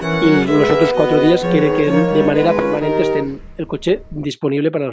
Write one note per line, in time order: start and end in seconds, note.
0.00 0.23 E3
0.00 0.46 C#4
0.00 0.46 A#4
0.00 0.46 F#5
0.23 0.46 F#3
0.46 0.70 G#3
0.46 1.87 B3
0.46 0.91 G#4
0.46 0.93 E5
0.72 0.93 A#3
0.91 1.40 B3
0.91 1.38 F#4
0.91 1.40 D#5
1.40 1.62 F3
1.40 1.87 G#4
1.40 2.34 C#5
1.62 1.85 D#3
1.86 2.09 F3
1.86 2.31 A#3
1.86 2.58 D#4
2.09 2.32 G3
2.31 2.79 G#3
2.31 2.55 B3
2.31 2.81 B4
2.58 2.79 C#4
2.58 2.81 F4
2.79 3.28 D#3
2.79 3.26 D#4
2.79 3.29 G4
2.79 3.28 A#4